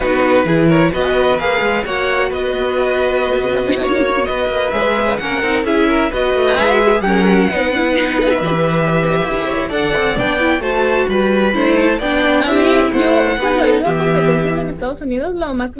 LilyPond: <<
  \new Staff \with { instrumentName = "violin" } { \time 4/4 \tempo 4 = 130 b'4. cis''8 dis''4 f''4 | fis''4 dis''2.~ | dis''16 cis''4 dis''4 e''4 fis''8.~ | fis''16 e''4 dis''4 e''4 fis''8.~ |
fis''2 e''2~ | e''4 fis''4 g''4 a''4 | b''4. a''8 g''4 e''4 | fis''2 e''2 | }
  \new Staff \with { instrumentName = "violin" } { \time 4/4 fis'4 gis'8 ais'8 b'2 | cis''4 b'2.~ | b'16 cis''4 b'2 ais'8.~ | ais'16 gis'8 ais'8 b'2 ais'8.~ |
ais'16 b'2.~ b'8.~ | b'8 cis''8 d''2 c''4 | b'4 c''4 d''4 g'4 | c''4 b'8 a'8 g'2 | }
  \new Staff \with { instrumentName = "viola" } { \time 4/4 dis'4 e'4 fis'4 gis'4 | fis'1~ | fis'2~ fis'16 gis'4 cis'8 dis'16~ | dis'16 e'4 fis'4 gis'4 cis'8.~ |
cis'16 dis'8 e'8 dis'4 g'4.~ g'16~ | g'4 a'4 d'8 e'8 fis'4~ | fis'4 e'4 d'4 e'4~ | e'4 dis'4 b2 | }
  \new Staff \with { instrumentName = "cello" } { \time 4/4 b4 e4 b4 ais8 gis8 | ais4 b2.~ | b16 ais4 b8 ais8 gis4 ais8 c'16~ | c'16 cis'4 b8 a8 gis4 fis8.~ |
fis16 b2 e4.~ e16 | e'4 d'8 c'8 b4 a4 | g4 a4 b4 c'4 | a4 b4 e2 | }
>>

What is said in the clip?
al GP sí. que más gente va justo porque te dan una espada. Porque te dan una espada. En vez de una medallita campeón, te dan una espada. ¡Ay, qué padre! Joder, ¿a que sí, ¿eh? Eso mola. Sí, a mí, yo cuando he ido a competencias en Estados Unidos, lo más que